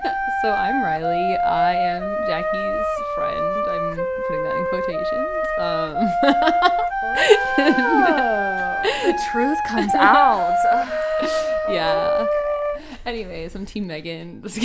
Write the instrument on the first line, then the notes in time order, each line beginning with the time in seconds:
flute
0.00 G5
1.01 F5
1.99 D#5
2.96 D5
3.96 C5
4.91 D#5
5.93 F5
6.89 G5
8.87 G#5
9.86 G5
10.36 F5
10.86 D#5
11.83 D5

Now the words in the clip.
So, I'm Reilly. I am Jacque's friend. I'm putting that in quotations. Um, oh. the truth comes out. yeah. Okay. Anyways, I'm Team Megan.